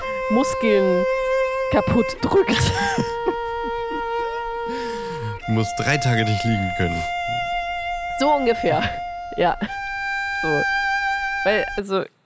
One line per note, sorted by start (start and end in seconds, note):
0.00 2.14 C5
2.18 5.39 A#4
5.41 9.66 F5
9.66 11.80 G5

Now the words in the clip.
Muskeln kaputt drückt. Du musst drei Tage nicht liegen können. So ungefähr. Ja. So. Weil, also,